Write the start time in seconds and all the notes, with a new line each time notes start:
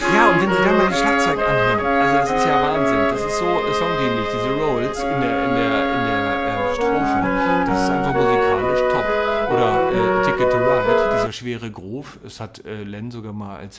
0.00 C#4 F4 G#4 C#5
0.46 F#3 F#4 A#4
0.67 C5 D#5
0.89 C#4 G#4 C#5 F5
1.34 G#3 C5 D#5
1.77 C#4 C#5 F5
2.25 C4 D#5 F#5
2.71 C#4 C#5 E5
3.13 G#3 C5 D#5
4.94 C#4 C#5 F5
6.54 B3
6.76 A#3 C#4 F#5
6.99 G#3
7.20 F#3 B4 G#5
7.44 F3
7.66 F#3 A#4 F#5
8.11 A#3 F#4 C#5
8.56 B3 B4 D#5
9.02 G#3 G#4
9.24 E5
9.46 D#3 F#4 F#5
9.71 E3
9.91 F#3 A#4 C#5
10.36 B3 B4 D#5
10.83 A#3 G#4 E5
11.04 G#3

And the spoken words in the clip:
Ja, und wenn Sie da mal das Schlagzeug anhören, also das ist ja Wahnsinn. Das ist so äh, songdienlich, diese Rolls in der, in der, in der äh, Strophe, das ist einfach musikalisch top. Oder äh, Ticket to Ride, dieser schwere Groove, es hat äh, Len sogar mal als